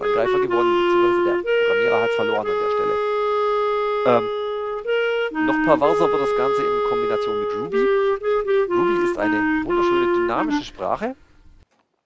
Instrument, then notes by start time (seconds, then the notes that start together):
clarinet
0.00 G#4
0.22 F#4
0.47 F4
1.43 A#4
2.42 G#4
4.84 A#4
5.31 D#4
5.80 G#4
7.70 G4
8.20 G#4
8.44 G4
8.67 F4
9.17 D#4
9.66 F4
10.34 D#4
10.47 D4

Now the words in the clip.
Angreifer gewonnen, beziehungsweise der Programmierer hat verloren an der Stelle. Ähm, noch perverser wird das Ganze in Kombination mit Ruby. Ruby ist eine wunderschöne dynamische Sprache,